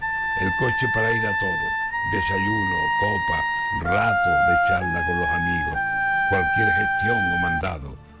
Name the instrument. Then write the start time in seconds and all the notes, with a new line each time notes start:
clarinet
0.00 A5
1.90 A#5
3.84 F5
4.79 G#5
5.74 G5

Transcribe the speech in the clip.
El coche para ir a todo, desayuno, copa, rato de charla con los amigos, cualquier gestión o mandado,